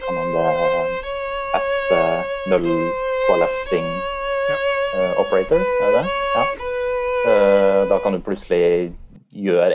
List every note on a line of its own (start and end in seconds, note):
0.00 1.03 C5
1.03 2.61 C#5
2.64 3.66 C5
3.66 5.50 C#5
5.52 6.03 B4
6.03 6.55 C#5
6.58 8.16 B4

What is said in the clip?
Kan man det et uh, null coalescing ja. operator, er det? Ja. da kan du plutselig gjøre